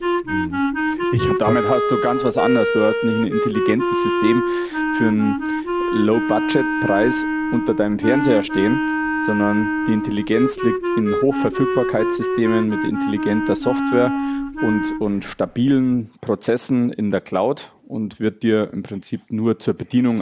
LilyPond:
\new Staff \with { instrumentName = "clarinet" } { \time 4/4 \tempo 4 = 128 f'8 dis'8 cis'8 dis'8 f'8 fis'8 gis'4~ | gis'4 ais'2 gis'8 fis'8 | f'2 dis'4 cis'8 dis'8 | f'4 dis'2.~ |
dis'4 d'4 dis'2~ | dis'2 gis'8 fis'8 f'8 gis'8 | cis'8 fis'4 f'8 fis'8 f'8 dis'8 cis'8 | dis'4 cis'2 dis'4 | }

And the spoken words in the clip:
Mhm. Ich und damit hast du ganz was anderes. Du hast nicht ein intelligentes System für einen Low-Budget-Preis unter deinem Fernseher stehen, sondern die Intelligenz liegt in Hochverfügbarkeitssystemen mit intelligenter Software und, und stabilen Prozessen in der Cloud und wird dir im Prinzip nur zur Bedienung